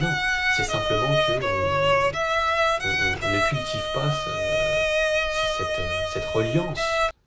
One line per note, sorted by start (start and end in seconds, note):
0.00 0.68 F#5
0.68 1.39 D#5
1.41 2.12 C#5
2.13 2.80 E5
2.80 3.15 F#5
3.21 3.53 E5
3.53 6.74 D#5
6.76 7.11 E5